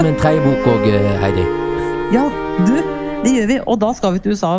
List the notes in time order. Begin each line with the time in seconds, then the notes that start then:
0.00 G#3 C4 D#4 C5
0.60 G#4
1.14 D3 F4 A#4
2.28 D#3 D#4 G4
2.85 D4